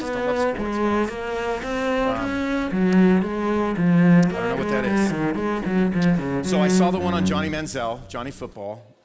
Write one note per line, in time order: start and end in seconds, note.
0.00 0.54 B3
0.57 1.08 G#3
1.08 1.61 A#3
1.63 2.16 C4
2.16 2.70 C#4
2.71 3.22 F#3
3.22 3.75 G#3
3.76 4.30 F3
4.30 4.57 A#3
4.59 4.84 G#3
4.84 5.10 G3
5.10 5.35 D#3
5.35 5.62 G#3
5.65 5.92 F#3
5.94 6.18 F3
6.18 6.44 C#3
6.44 6.96 F#3
6.96 7.50 F#2